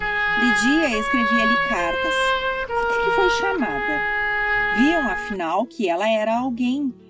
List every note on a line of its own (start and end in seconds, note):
0.00 0.90 G#4
0.91 1.77 C#5
1.77 2.66 C5
2.68 3.58 A#4
3.59 5.36 G#4